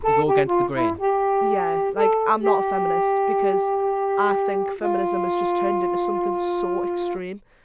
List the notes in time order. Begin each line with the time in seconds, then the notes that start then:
0.02 A4
0.25 G4
0.45 F4
0.72 E4
0.98 G4
1.94 A4
2.39 G4
4.77 F4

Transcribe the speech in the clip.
You go against the grain. Yeah, like I'm not a feminist because I think feminism has just turned into something so extreme